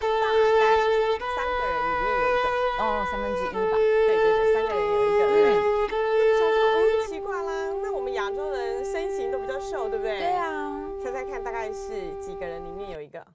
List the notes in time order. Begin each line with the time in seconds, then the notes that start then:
0.01 A4
1.19 B4
3.53 A4
4.71 G#4
5.90 A4
7.06 G4